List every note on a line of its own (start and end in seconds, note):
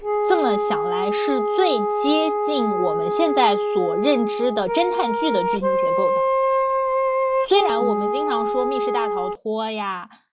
0.00 4.64 G#4
4.64 5.58 A#4
5.60 7.48 C5
7.49 9.35 G#4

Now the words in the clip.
这么想来，是最接近我们现在所认知的侦探剧的剧情结构的。虽然我们经常说《密室大逃脱》呀